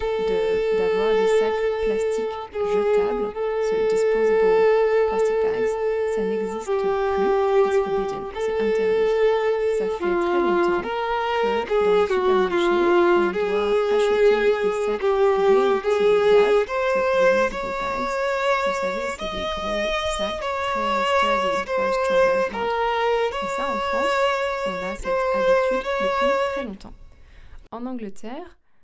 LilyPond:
\new Staff \with { instrumentName = "violin" } { \time 4/4 \tempo 4 = 72 a'2. gis'4 | a'1 | g'2 a'2 | f'4 ais'4 gis'8 fis'8 f'4 |
gis'2 g'4 gis'4 | c''4 cis''2 dis''4~ | dis''8 cis''4. c''4 ais'4 | cis''2 c''4 cis''4 | }